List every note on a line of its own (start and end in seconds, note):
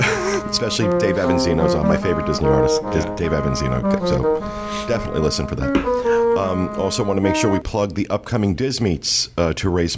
0.00 0.79 G#3
0.79 1.19 F3
1.20 1.58 C3
1.58 1.78 F3
1.81 2.00 G3
2.00 2.40 G#3
2.41 2.81 D#3
2.81 3.21 G#2
3.21 3.81 G#3
3.81 3.99 G3
3.99 4.19 F3
4.20 4.39 D#3
4.39 5.58 G#3
5.58 5.78 C#4
5.83 6.03 B3
6.03 6.39 A#3
6.39 7.19 G#3
7.22 7.61 D#4